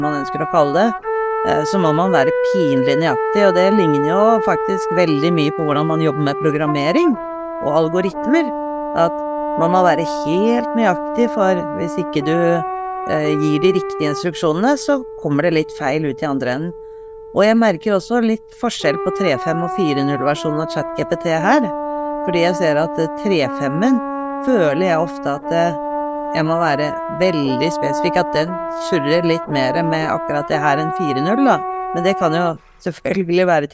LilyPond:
\new Staff \with { instrumentName = "trombone" } { \time 4/4 \tempo 4 = 59 fis'4 a'4 b'4 a'4~ | a'4 g'4. f'8 e'4 | d'1 | fis'4 g'4 a'2~ |
a'2~ a'8 g'8 fis'4 | e'4 d'2 cis'4~ | cis'4 d'4 e'4 d'4 | e'4 d'8 e'8 fis'2 | }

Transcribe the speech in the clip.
man ønsker å kalle det, eh, så må man være pinlig nøyaktig, og det ligner jo faktisk veldig mye på hvordan man jobber med programmering og algoritmer. At man må være helt nøyaktig, for hvis ikke du eh, gir de riktige instruksjonene, så kommer det litt feil ut i andre enden. Og jeg merker også litt forskjell på 3.5 og 4.0-versjonen av ChatGPT her. Fordi jeg ser at 3.5-en føler jeg ofte at eh, jeg må være veldig spesifikk, at den surrer litt mer med akkurat det her enn 4.0, da. Men det kan jo selvfølgelig være